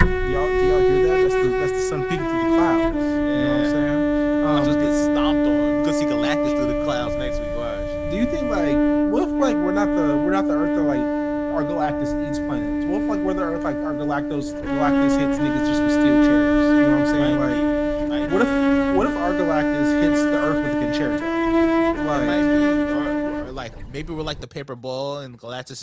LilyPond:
\new Staff \with { instrumentName = "cello" } { \time 4/4 \tempo 4 = 82 fis'2. e'4 | d'1~ | d'1~ | d'1~ |
d'1 | cis'4 d'2.~ | d'4 cis'4 d'2~ | d'4 e'4 d'2 | }